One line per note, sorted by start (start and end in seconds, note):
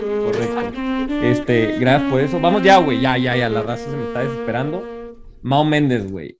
0.00 0.37 G#3
0.37 0.73 A#3
0.74 1.08 C4
1.08 1.45 D4
1.47 1.84 D#4
1.85 2.17 C#4
2.17 3.27 C4
3.31 3.47 A#3
3.47 3.66 G#3
3.68 5.14 A#3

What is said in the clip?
Correcto. Este, gracias por eso. Vamos ya, güey. Ya, ya, ya. La raza se me está desesperando. Mao Méndez, güey.